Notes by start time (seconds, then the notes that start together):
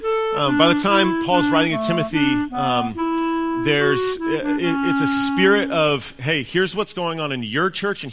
0.00 A4
0.43 D4
0.86 E4
1.28 D4
1.68 A3
2.10 D4
2.48 B3
2.95 E4
3.76 F#4
4.16 E4
4.40 D4
4.59 C#4